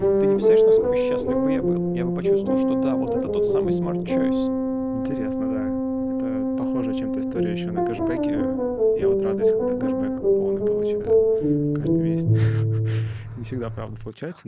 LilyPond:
\new Staff \with { instrumentName = "tuba" } { \time 4/4 \tempo 4 = 147 g4 a4 b4 c'4 | f4. g8 c'4. ais16 c'16 | gis8 g8 f4 c'2~ | c'1~ |
c'2 f4 f'8 e'8 | d'8 c'8 b8 a8 g4 a8 b8 | c'4 g4 gis4 a4 | d4 e4 a,2 | }